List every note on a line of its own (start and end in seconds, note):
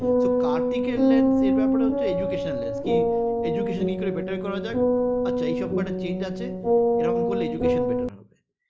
0.00 0.95 B3
0.96 1.89 C4
1.89 2.84 C#4
2.87 3.77 A#3
3.77 4.73 F#3
4.73 5.68 B3
5.69 6.63 F#3
6.63 7.58 A#3
7.60 8.07 B3